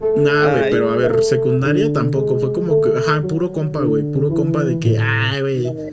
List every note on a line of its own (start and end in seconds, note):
0.00 0.52 A3
0.52 1.06 G#3
1.08 1.61 A3
1.63 2.14 D3
2.14 2.68 G#3
2.68 3.21 A3
3.21 3.75 F#3
3.75 4.29 D3
4.29 4.82 E3
4.83 5.34 A2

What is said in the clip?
Nah, güey, pero a ver, secundaria tampoco, fue como que, ajá, puro compa, güey, puro compa de que, ay, güey,